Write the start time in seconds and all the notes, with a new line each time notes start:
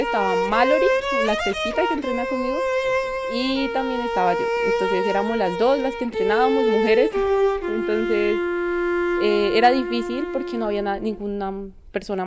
0.00 A#4
0.52 C5
1.01 C#5
1.27 D#5
1.39 F5
1.53 D#5
1.73 A#4
2.02 C5
3.55 A#4
6.13 A4
7.12 G4
7.61 F4